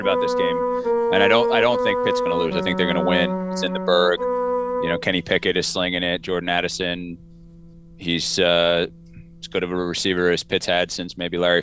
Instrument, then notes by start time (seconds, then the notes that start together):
bassoon
0.00 B3
0.83 A#3
1.69 B3
2.49 F#3
4.16 B3
4.97 E3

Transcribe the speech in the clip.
about this game, and I don't I don't think Pitt's going to lose. I think they're going to win. It's in the Berg. You know, Kenny Pickett is slinging it. Jordan Addison, he's uh, as good of a receiver as Pitt's had since maybe Larry